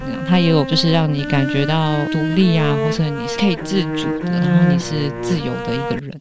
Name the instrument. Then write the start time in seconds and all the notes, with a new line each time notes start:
cello
0.00 C4
1.17 D4
1.79 D#4
2.41 A3
2.97 A#3
3.61 D#3
4.22 F3
4.79 A#2
5.37 A#3